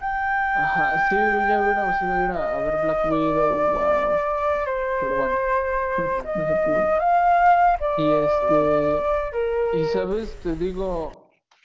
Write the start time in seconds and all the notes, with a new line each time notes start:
0.00 G5
2.34 D#5
3.11 D5
4.66 C5
6.24 D#5
6.99 F5
7.80 D5
9.32 A#4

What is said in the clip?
Ajá, sí, ya hubiéramos ido a ir a, ver Black Widow, wow. Pero bueno, no se pudo. Y este, y sabes, te digo